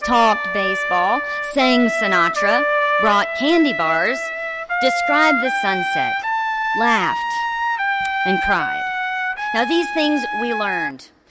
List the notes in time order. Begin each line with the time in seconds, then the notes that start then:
0.01 D5
1.59 E5
2.34 D5
3.12 E5
4.68 F5
5.44 G5
6.22 A5
7.00 A#5
7.78 G5
8.57 F#5
9.36 G#5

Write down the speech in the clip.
talked baseball, sang Sinatra, brought candy bars, described the sunset, laughed, and cried. Now, these things we learned